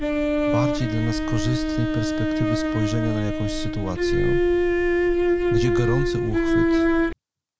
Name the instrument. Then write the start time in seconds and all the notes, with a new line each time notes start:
viola
0.00 D4
0.79 D#4
3.95 F4
6.32 E4